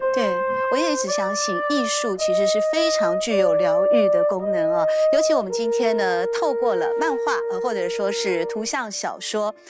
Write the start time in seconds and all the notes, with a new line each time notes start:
0.00 C5
1.07 D5
2.18 D#5
3.29 D5
4.39 D#5
5.48 A#4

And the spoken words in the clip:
对，我也一直相信艺术其实是非常具有疗愈的功能啊。尤其我们今天呢，透过了漫画呃，或者说是图像小说，